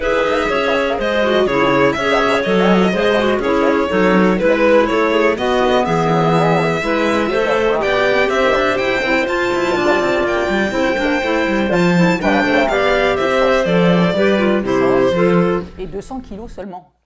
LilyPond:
<<
  \new Staff \with { instrumentName = "violin" } { \time 4/4 \tempo 4 = 123 e''2 dis''4 cis''4 | e''4 dis''2 cis''4~ | cis''4 b'4 cis''4 dis''4 | e''1 |
g''4 e''4 g''4 a''4~ | a''4 g''2. | a''4 g''4 f''4 e''4 | d''2 c''2 | }
  \new Staff \with { instrumentName = "clarinet" } { \time 4/4 b'4 cis''4 c''4 gis'4 | cis''2 c''4 gis'4 | a'4 b'4 a'8 gis'8 fis'4 | gis'2 b'4 c''4 |
d''4 c''2. | d''2 c''2~ | c''4 b'8 c''8 d''4 c''4~ | c''4 b'4 g'4 a'4 | }
  \new Staff \with { instrumentName = "clarinet" } { \time 4/4 gis'2~ gis'8 fis'8 e'4 | gis'4 a'4 gis'8 fis'8 e'4 | dis'4 e'2 b4~ | b2 e'4 a'4 |
g'2~ g'8 e'8 f'4~ | f'2 e'8 d'8 e'4 | f'8 e'8 d'4 g'2 | a'4 g'8 f'8 e'4 f'4 | }
  \new Staff \with { instrumentName = "cello" } { \time 4/4 e'8 dis'8 cis'4 gis4 cis4 | cis'4 fis4 gis4 cis'4 | fis4 gis4 a4 b4 | e2 gis4 a4 |
b4 c'8 d'8 e'8 c'8 f'8 e'8 | d'8 c'8 ais8 g8 c'8 ais8 a8 g8 | f4 g8 a8 b4 c'4 | f4 g4 c4 f4 | }
>>